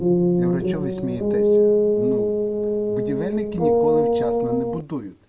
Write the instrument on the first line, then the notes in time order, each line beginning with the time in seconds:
tuba
0.00 F3
0.62 F#3
1.19 G#3
3.59 A#3